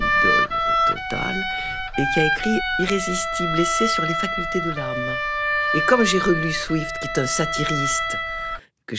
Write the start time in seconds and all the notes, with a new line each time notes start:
0.00 D5
0.50 E5
0.95 F#5
1.93 G5
2.39 F#5
2.87 E5
4.75 D5
6.68 E5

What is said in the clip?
idole totale, et qui a écrit Irrésistible essai sur les facultés de l'âme. Et comme j'ai relu Swift, qui est un satiriste, que